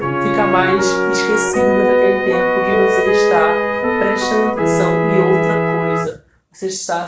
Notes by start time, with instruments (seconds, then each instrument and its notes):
0.00 tuba C#3, trombone C#4, horn F4, trumpet C#5
0.77 tuba F#3, horn F#4, trumpet A#4
1.52 trombone B3, tuba B3, trumpet D#5
2.28 trombone F#4, horn B4
2.70 tuba A3
3.05 tuba G#3, trombone G#4
3.81 tuba B3, trombone A4
4.20 trombone F#4
4.56 tuba E3, trombone G#4, trumpet E5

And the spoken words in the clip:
ficar mais esquecido daquele tempo que você está prestando atenção em outra coisa você está